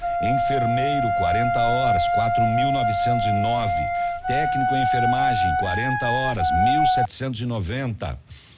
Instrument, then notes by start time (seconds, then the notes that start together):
flute
0.00 F5
4.21 F#5
5.62 G#5
6.36 F#5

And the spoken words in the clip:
Enfermeiro 40 horas, 4.909. Técnico em enfermagem 40 horas, 1.790.